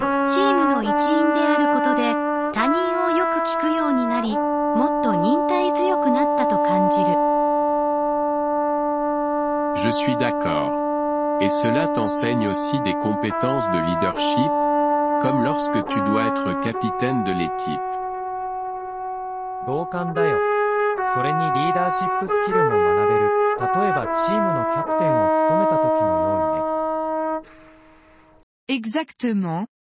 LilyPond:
\new Staff \with { instrumentName = "trombone" } { \time 4/4 \tempo 4 = 70 cis'4 d'2 e'4~ | e'4 d'2.~ | d'1~ | d'2.~ d'8 e'8~ |
e'8 d'2 cis'4 fis'8~ | fis'2.~ fis'8 gis'8~ | gis'8 fis'4. gis'16 a'16 gis'4 fis'8 | e'4 dis'2. | }